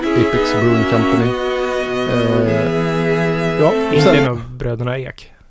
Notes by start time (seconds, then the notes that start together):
0.00 C#4 E4 G#4 E5
0.32 B3 D#4
0.64 A#3 C#4 F#4
1.21 B3 D#5
1.85 B2
2.44 E3 G#4 E5
3.65 A3 C4 A4
3.96 F5